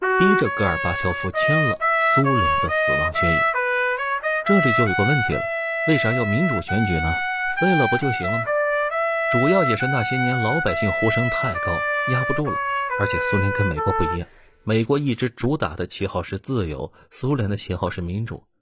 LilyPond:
\new Staff \with { instrumentName = "trumpet" } { \time 4/4 \tempo 4 = 135 fis'4 cis''2 dis''4 | e''4 cis''4 dis''4 e''4 | b'4 cis''8 dis''8 e''4 fis''4 | e''2. fis''4~ |
fis''4 g''4 fis''8 e''8 d''4 | e''2 fis''2 | e''2 d''2 | cis''4 b'2 a'4 | }